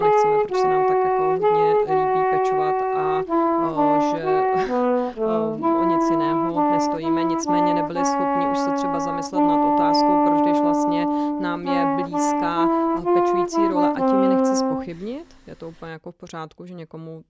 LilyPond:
\new Staff \with { instrumentName = "saxophone" } { \time 4/4 \tempo 4 = 129 gis'4 fis'2 gis'4 | fis'2. e'4 | d'4 fis'4 b4 a4 | e'2 d'4 e'4 |
d'4 cis'2. | d'1~ | d'4 cis'4 d'4 e'4 | f'4 e'8 d'8 c'2 | }